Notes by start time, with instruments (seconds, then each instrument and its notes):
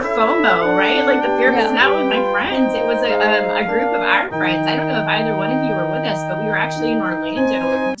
0.00 tuba C#4, trombone E4, horn A4, trumpet E5
0.61 tuba D4, trombone D4, trumpet F#5
0.92 tuba C4
1.21 tuba B3, horn G4, trumpet G5
1.54 tuba A3, horn A4
1.80 tuba G3, trombone G4, horn B4
2.15 trombone F4
2.46 tuba C4, trombone D#4, horn C5
2.76 tuba A#3
3.05 tuba G#3, trumpet F5
3.66 tuba A#3, trombone D4, horn A#4
4.30 tuba D#3, trombone D#4, trumpet G5
6.75 tuba D#4
7.34 tuba C4, horn C5, trumpet G#5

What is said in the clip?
FOMO, right? Like the fear of missing out with my friends. It was a um, a group of our friends. I don't know if either one of you were with us, but we were actually in Orlando at